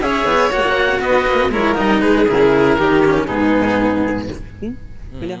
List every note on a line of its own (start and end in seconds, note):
0.00 0.24 C#4
0.00 0.49 G#4
0.00 1.00 C#5
0.00 0.51 E5
0.24 0.50 B3
0.49 0.99 A#3
0.49 1.50 F#4
0.49 1.01 F#5
0.99 1.25 B3
0.99 1.50 B4
0.99 1.52 D#5
1.26 1.49 A#3
1.49 1.74 G#3
1.49 1.75 E4
1.49 2.01 A#4
1.49 1.75 C#5
1.75 2.01 G3
1.75 2.25 D#4
1.75 2.00 D#5
2.00 2.27 G#3
2.00 2.77 G#4
2.00 2.25 B4
2.27 2.78 C#3
2.27 2.78 E4
2.27 3.27 A#4
2.78 3.28 D#3
2.78 3.04 D#4
2.78 3.26 G4
3.05 3.27 C#4
3.26 4.29 G#2
3.26 4.28 B3
3.26 4.27 D#4
3.26 4.28 G#4